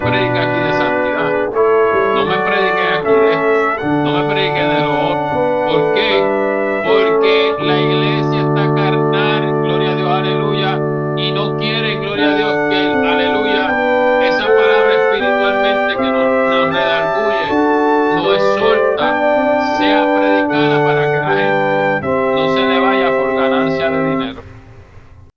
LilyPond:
<<
  \new Staff \with { instrumentName = "trumpet" } { \time 4/4 \tempo 4 = 79 b'2 cis''4 d''4 | e''4 fis''2. | e''4. d''2~ d''8~ | d''1 |
fis''2 g''4 fis''4 | g''4 e''4 a''2 | d''4 g''2 fis''4 | g''4 e''2. | }
  \new Staff \with { instrumentName = "horn" } { \time 4/4 fis'4. gis'8 a'2~ | a'2. b'4~ | b'4 a'4 fis'2~ | fis'1 |
a'2 b'4 c''4 | d''4 c''4 e''4 a'4 | b'8 c''8 d''4 b'4 a'4 | b'4 g'2. | }
  \new Staff \with { instrumentName = "trombone" } { \time 4/4 d'2 e'4 fis'4 | cis'4 d'2.~ | d'4 cis'4 a2~ | a1 |
d'2. a'4 | g'2. fis'4 | g'4 d'2.~ | d'4 c'2. | }
  \new Staff \with { instrumentName = "tuba" } { \time 4/4 b,4 b4 a8 g8 fis4 | a4 d4 d'8 cis'8 b8 a8 | g4 a4 d2~ | d1 |
d'4 c'4 b4 a4 | b4 c'4 cis'4 d'4 | g8 a8 b8 c'8 d'4 d4 | g4 c'2. | }
>>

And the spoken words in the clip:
predique aquí de santidad, no me prediquen aquí de esto, no me prediquen de lo otro. ¿Por qué? Porque la iglesia está carnal, gloria a Dios, aleluya, y no quieren, gloria a Dios, que, aleluya, esa palabra espiritualmente que nos, nos redarguye, nos exhorta, sea predicada para que la gente no se le vaya por ganancia de dinero.